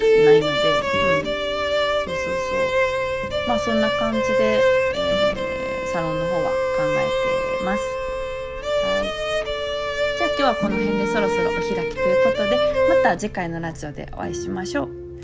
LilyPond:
\new Staff \with { instrumentName = "violin" } { \time 4/4 \tempo 4 = 146 a'4 d''4 cis''4 d''4~ | d''4 c''2. | d''2 c''2 | d''4 c''2.~ |
c''1~ | c''4 d''4 dis''4 d''4~ | d''2 ais'2~ | ais'4 c''4 d''4 c''4 | }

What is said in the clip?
ないので、うん、そうそうそう。まあそんな感じで、えー、サロンの方は考えてます。はいじゃあ今日はこの辺でそろそろお開きということでまた次回のラジオでお会いしましょう。